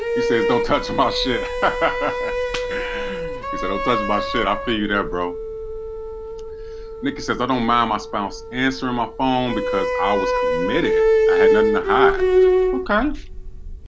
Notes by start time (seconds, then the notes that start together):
0.00 A#4
0.71 B4
3.42 C#5
4.76 A4
9.47 B4
10.81 A4
11.84 G4
12.16 F#4